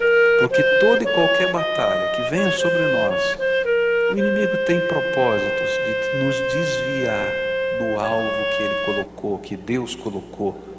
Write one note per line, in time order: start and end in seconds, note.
0.00 0.49 A#4
0.50 1.02 C5
1.04 1.55 C#5
1.55 2.33 D#5
2.34 2.58 C#5
2.58 3.09 C5
3.09 3.35 C#5
3.38 3.64 C5
3.64 4.16 A#4
4.16 8.01 C5
8.01 9.04 C#5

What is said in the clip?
Porque toda e qualquer batalha que venha sobre nós, o inimigo tem propósitos de nos desviar do alvo que ele colocou, que Deus colocou